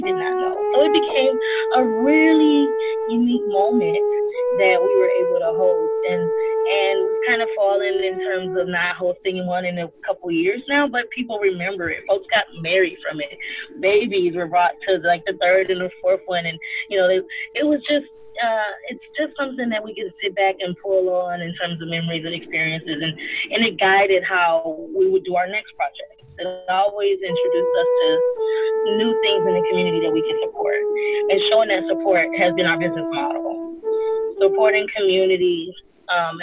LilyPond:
\new Staff \with { instrumentName = "horn" } { \time 4/4 \tempo 4 = 55 fis'8 gis'8 a'2 gis'4 | b'4 a'2 fis'4 | a'1~ | a'1~ |
a'1~ | a'1~ | a'4 b'4 a'2 | gis'4 e'2 a'8 g'8 | }